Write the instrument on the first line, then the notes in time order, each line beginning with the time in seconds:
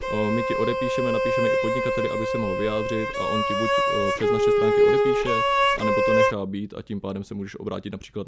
violin
0.01 C5
3.13 C#5
4.21 G#4
5.25 C#5
5.79 C5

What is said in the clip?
my ti odepíšeme, napíšeme i podnikateli, aby se mohl vyjádřit a on ti buď přes naše stránky odepíše, anebo to nechá být a tím pádem se můžeš obrátit například